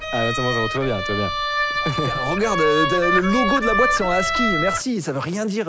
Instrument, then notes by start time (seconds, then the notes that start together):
oboe
0.00 D#5
0.81 D5
2.41 C#5
3.01 D5
3.22 C#5
3.60 D5
4.00 E5